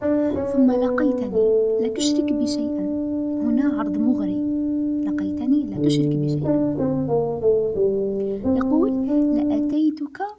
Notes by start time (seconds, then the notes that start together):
0.01 D4
0.34 C#4
0.67 B3
1.32 A3
1.96 D4
5.75 D3
6.43 D4
6.78 C4
7.08 A#3
7.41 A3
7.75 G3
8.43 C4
9.07 D4